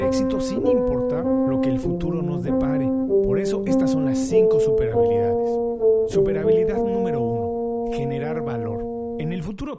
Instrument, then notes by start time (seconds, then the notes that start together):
tuba
0.00 C4
0.63 B3
1.23 C4
1.83 F3
2.47 C4
3.08 G3
3.67 C4
4.30 A3
4.92 A#3
5.79 A3
6.13 G3
6.42 A3
6.73 A#3